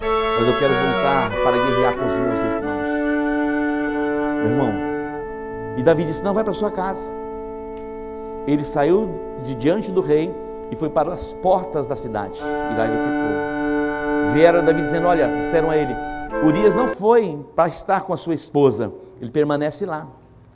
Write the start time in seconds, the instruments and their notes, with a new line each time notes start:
0.00 bassoon A3, clarinet A4, oboe C#5, flute E5
0.64 bassoon F#3, clarinet A#4, flute F#5
0.96 flute E5
1.29 bassoon B3, clarinet F#4, oboe B4, flute D5
1.65 clarinet G4
1.93 bassoon C#4, clarinet F#4, flute E5
1.99 oboe A4
2.27 clarinet E4
2.60 bassoon D4, clarinet D4, flute F#5
3.91 bassoon D3
5.21 bassoon A3, clarinet C#4, flute E5
12.37 bassoon D3, clarinet D4, flute F#5
16.27 bassoon A3, clarinet E4, flute C5